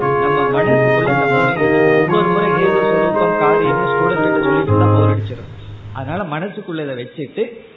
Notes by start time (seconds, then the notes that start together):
0.00 C#3 F4 G#4 C#5
0.52 D#4 D#5
0.65 C3
1.06 C#3 C#4 F5
1.29 C4
1.56 D#3 A#3 G4 D#5
2.07 F3 F4 G#4 C#5
2.57 G3 D#4 A#4
3.11 G#3 G#4 C5
3.62 C#3 F4 A#4
4.14 D#3 D#4 G4
4.42 C#4
4.66 G#2 C4 D#4 G#4